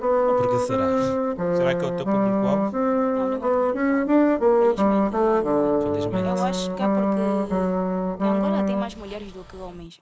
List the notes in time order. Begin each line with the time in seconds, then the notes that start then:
0.00 B3
0.67 C4
1.37 F3
2.04 G3
2.71 C4
3.41 B3
3.73 C#4
4.06 D4
4.39 A#3
4.76 G3
5.11 A3
5.43 D3
6.11 F#3
6.78 G3
7.49 F#3
8.18 G3